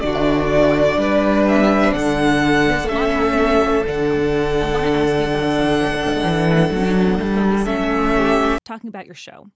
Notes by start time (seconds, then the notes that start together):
0.00 D3 D4 F#4 D5
0.96 G3 B4
1.48 E5
1.92 D3 A4 F#5
2.88 A3 C#4 E5
3.84 D3 D4 F#5
6.22 E3
6.71 F#3
7.19 G3
7.64 A3 C#4 E5
8.15 G4